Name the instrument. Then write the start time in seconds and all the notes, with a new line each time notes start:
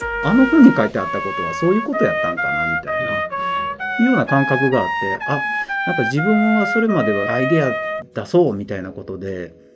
trumpet
0.00 A#4
0.96 C#5
1.92 D#5
2.36 F5
2.86 D#5
3.30 C#5
3.79 F#5
4.26 G#5
4.71 A#5
5.19 G#5
5.67 G5
6.16 F5
6.87 D#5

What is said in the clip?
あの本に書いてあったことはそういうことやったんかなみたいな、いうような感覚があってあなんか自分はそれまではアイデア出そうみたいなことで